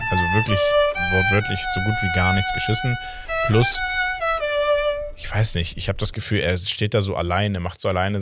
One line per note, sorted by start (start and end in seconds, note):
0.00 0.47 A5
0.47 0.94 D5
0.94 1.39 G5
1.39 3.25 F#5
3.28 3.51 E5
3.52 3.61 F#5
3.61 3.72 G5
3.74 4.20 F#5
4.20 4.40 E5
4.40 5.10 D5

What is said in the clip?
Also wirklich wortwörtlich so gut wie gar nichts geschissen. Plus, ich weiß nicht, ich habe das Gefühl, er steht da so alleine, macht so alleine